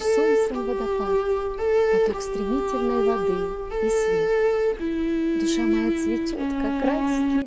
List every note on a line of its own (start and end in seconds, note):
0.00 0.50 A4
0.54 1.58 G4
1.58 2.11 A4
2.13 3.70 G4
3.70 4.76 A4
4.79 6.37 E4
6.37 7.42 C#4